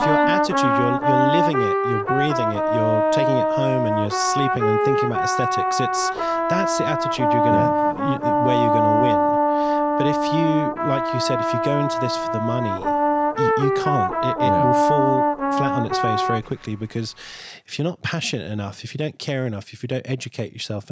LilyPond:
\new Staff \with { instrumentName = "trombone" } { \time 4/4 \tempo 4 = 117 d'4 cis'4 d'4 g'4 | fis'8 e'8 dis'2. | fis'4 gis'4 fis'2 | e'2 d'4. cis'8 |
d'1~ | d'4 e'2.~ | e'4 d'4 a'8 g'8 fis'8 e'8 | d'2 cis'4 fis'4 | }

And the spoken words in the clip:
of your attitude, you're you're living it, you're breathing it, you're taking it home, and you're sleeping and thinking about aesthetics. It's that's the attitude you're gonna yeah. you, where you're gonna win. But if you, like you said, if you go into this for the money, you, you can't. It, it yeah. will fall flat on its face very quickly because if you're not passionate enough, if you don't care enough, if you don't educate yourself